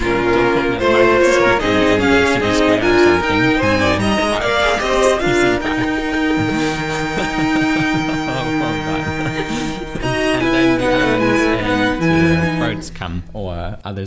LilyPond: <<
  \new Staff \with { instrumentName = "violin" } { \time 4/4 \tempo 4 = 150 ais'2 c''4 cis''4 | dis''4 f''4 dis''4 gis''4 | g''4 gis''4 ais''4 f''4 | dis''4 f''4 g''2~ |
g''1~ | g''1~ | g''4 ais''4 gis''4 fis''4 | gis''4 fis''4 gis''2 | }
  \new Staff \with { instrumentName = "violin" } { \time 4/4 f'2 c''4. ais'8 | gis'2. ais'4~ | ais'4 c''8 d''8 dis''4 d''4 | c''4 ais'2.~ |
ais'1~ | ais'1~ | ais'4 dis''4 b'2~ | b'1 | }
  \new Staff \with { instrumentName = "viola" } { \time 4/4 cis'2 f'2 | dis'4 cis'4 dis'4 f'4 | dis'2. ais'8 gis'8 | g'4 f'4 dis'2~ |
dis'1~ | dis'1~ | dis'4 fis'4 e'4 dis'4 | e'4 dis'4 e'4 dis'4 | }
  \new Staff \with { instrumentName = "cello" } { \time 4/4 ais,4 ais4 a4 ais4 | c'4 cis'4 c'4 d'4 | dis'4 c'4 g8 gis8 ais4 | c'4 d'4 dis'2 |
dis2 dis'2 | dis1~ | dis4 dis'4 e'4 b8 a8 | gis8 a8 b4 e2 | }
>>